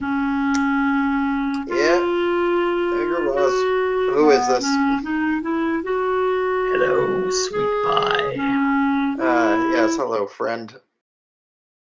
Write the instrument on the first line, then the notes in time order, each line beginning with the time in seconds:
clarinet
0.00 C#4
1.68 F4
3.33 F#4
4.18 B3
4.59 C#4
5.02 D#4
5.41 E4
5.83 F#4
7.50 G#4
8.34 C#4
9.17 E4